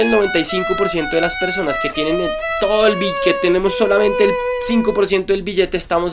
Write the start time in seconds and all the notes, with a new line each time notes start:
0.00 G#5
0.20 F#5
0.48 E5
0.97 F#5
1.67 E5
1.94 D#5
2.40 E5
2.62 D#5
2.85 C#5
3.64 B4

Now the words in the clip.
el 95% de las personas que tienen todo el que tenemos solamente el 5% del billete estamos